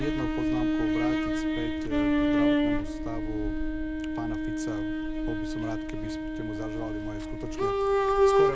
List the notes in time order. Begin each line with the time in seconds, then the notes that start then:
0.00 D#4
1.89 D4
2.83 D#4
7.58 G4